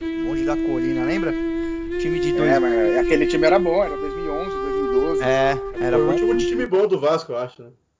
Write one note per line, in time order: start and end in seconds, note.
0.01 1.90 E4
1.90 3.81 F4
3.83 5.73 G4
5.75 6.66 F4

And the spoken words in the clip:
Bonde da Colina, lembra? Time de dois. É, mas aquele time era bom, era 2011, 2012. É, era Foi o bom. último time bom do Vasco, eu acho, né?